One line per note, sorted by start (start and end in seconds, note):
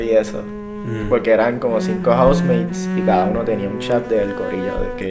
0.01 1.69 G#3
1.69 2.01 F#3
2.01 2.68 F3
2.69 3.36 F#3
3.38 4.04 B2
4.04 5.05 B3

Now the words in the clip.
y eso. Mm. Porque eran como cinco housemates y cada uno tenía un chat del corillo de que